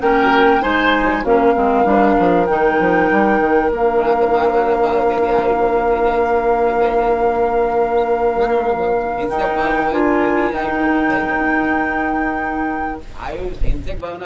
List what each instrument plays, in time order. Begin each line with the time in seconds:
0.00 bassoon A#3, clarinet C#4, oboe A#4, flute G5
0.61 bassoon G#3, clarinet D#4, oboe C5, flute G#5
1.23 bassoon A#3, clarinet C#4, oboe A#4, flute F5
1.55 bassoon G#3, clarinet C4
1.84 bassoon G3, clarinet D4
2.19 bassoon F3
2.46 bassoon D#3, clarinet D#4, flute G5
2.79 bassoon F3
3.11 bassoon G3
3.40 bassoon D#3
3.71 bassoon A#3, clarinet D4, flute F5
9.29 clarinet D#4, bassoon D#4, flute G5
9.90 bassoon D4, clarinet F4, flute G#5
10.51 bassoon D#4, clarinet D#4, flute G5